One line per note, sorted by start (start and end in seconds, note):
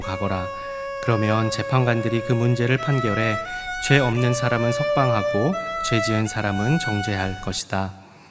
0.01 2.77 C#5
2.77 3.44 E5
3.44 4.13 F#5
4.15 5.52 D5
5.52 6.21 E5
6.24 7.59 F#5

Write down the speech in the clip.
가거라. 그러면 재판관들이 그 문제를 판결해 죄 없는 사람은 석방하고 죄 지은 사람은 정죄할 것이다.